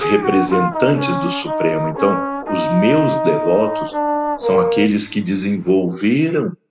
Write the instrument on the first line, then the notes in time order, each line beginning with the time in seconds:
trombone
0.00 G#4
0.23 F#4
0.50 F4
0.72 D#4
0.96 C#4
1.45 D#4
1.96 C#4
2.47 D#4
3.91 D4
4.40 A#3